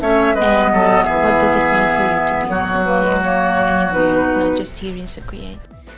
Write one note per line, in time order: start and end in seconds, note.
0.00 0.34 A3
0.00 0.36 C#4
0.00 0.34 C#5
0.00 0.35 E5
0.34 0.70 G#3
0.34 2.86 B3
0.34 0.70 B4
0.34 1.03 D#5
0.72 1.06 F#3
0.72 1.04 A4
1.03 2.49 E3
1.03 2.47 G#4
1.03 2.46 E5
2.48 3.92 F#3
2.48 4.65 F#4
2.48 2.84 C#5
2.84 3.02 A#3
2.84 3.20 B4
3.02 3.20 G#3
3.21 3.92 A#3
3.21 3.92 C#5
3.92 4.64 B2
3.92 4.63 D#4
3.92 4.64 B4